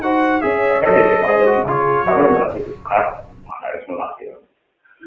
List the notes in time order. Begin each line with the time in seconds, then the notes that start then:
0.00 D#4 F#4 C5 F#5
0.41 C#4 G#4 C#5 E5
0.84 F#3 A4 D#5
1.24 G#3 G#4 C5
1.45 F#4
1.64 C#3 F4 G#4 C#5
2.04 F#3 F#4 A#4